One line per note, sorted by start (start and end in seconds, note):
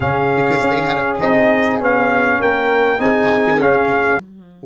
0.00 0.60 C#3
0.00 1.20 C#4
0.00 2.39 G#4
0.00 1.17 F5
0.61 1.20 C#4
1.19 1.80 C4
1.19 1.80 D#4
1.19 1.79 D#5
1.80 2.40 B3
1.80 2.98 C#4
1.80 2.41 F5
2.39 2.99 A#3
2.39 2.99 A#4
2.39 3.00 G5
2.98 3.59 C4
2.98 3.58 D#4
2.98 4.19 G#4
2.98 3.60 G#5
3.59 4.19 C#4
3.59 4.19 F5